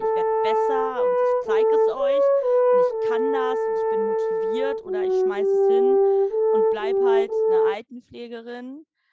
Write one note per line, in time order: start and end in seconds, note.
0.00 0.94 A4
0.94 1.43 B4
1.45 1.94 A4
1.96 2.41 C#5
2.41 2.89 B4
2.89 4.83 A4
4.85 5.34 F#4
5.34 6.29 G4
6.29 6.78 A4
6.79 7.27 G4
7.28 7.74 A4